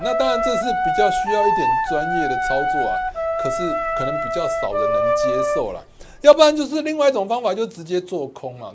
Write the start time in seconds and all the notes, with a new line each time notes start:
0.00 E5
0.62 F#5
1.25 A5
1.86 F#5
3.14 E5
4.70 D5